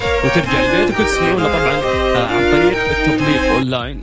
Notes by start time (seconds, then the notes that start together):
0.00 A#3 A#4 C#5 F5
0.23 G5
0.44 C4 D#4 C5 G#5
0.66 D4 F4
0.89 D#4 G4 A#4 G5
1.12 C4 D#5
1.35 G#3 G#4 C5 F5
1.59 A#3
1.80 C4 G4 D#5
2.26 D4 F4 A#4 F5
2.72 D#4 G5
3.17 C4 C5 G#5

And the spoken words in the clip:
وترجع لبيتك وتسمعونا طبعا عن طريق التطبيق أونلاين.